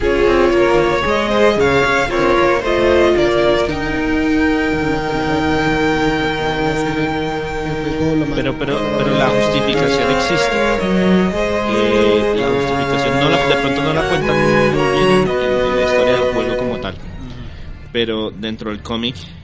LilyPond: <<
  \new Staff \with { instrumentName = "violin" } { \time 4/4 \tempo 4 = 114 cis''2 dis''4 f''4 | cis''4 dis''4 d''4 g''4~ | g''1~ | g''1~ |
g''8 dis''2 f''4.~ | f''8 dis''2. f''8~ | f''2~ f''8 fis''8 gis''4 | ais''4 dis''2. | }
  \new Staff \with { instrumentName = "violin" } { \time 4/4 gis'4 ais'8 cis''4 c''8 cis''4 | f'4 c''4 ais'2~ | ais'1~ | ais'1~ |
ais'8 c''2 cis''4.~ | cis''4. c''2 cis''8~ | cis''2. b'4 | cis''4 b'2. | }
  \new Staff \with { instrumentName = "viola" } { \time 4/4 f'2 gis'2 | ais'4 f'2 dis'4~ | dis'1~ | dis'1~ |
dis'4. gis'2 ais'8~ | ais'4. gis'2~ gis'8~ | gis'2~ gis'8 fis'4.~ | fis'1 | }
  \new Staff \with { instrumentName = "cello" } { \time 4/4 cis'8 c'8 ais4 gis4 cis8 cis'8 | c'8 ais8 a4 ais4 dis'4~ | dis'4 dis2.~ | dis1~ |
dis8 gis2 cis'8 c'8 ais8 | gis8 fis4 gis2 cis8~ | cis4. cis'4 ais8 gis4 | ais8 fis8 b2. | }
>>